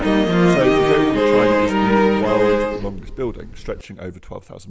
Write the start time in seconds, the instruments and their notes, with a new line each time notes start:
0.00 cello G3, viola A#3, violin D#4 D#5
0.27 cello F3, violin F4
0.58 cello D#3, viola D#4, violin G4
1.12 cello G#3, violin G#4 C5
1.68 cello G3, violin A#4
2.23 cello G#3, violin G#4 C5